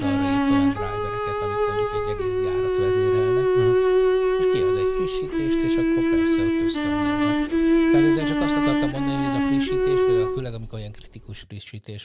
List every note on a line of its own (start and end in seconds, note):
0.00 0.73 C#4
0.75 2.18 G#4
2.18 5.29 F#4
5.32 6.74 E4
6.74 7.47 D4
7.51 8.19 E4
8.19 8.92 D4
8.96 9.66 C#4
9.66 10.39 F#4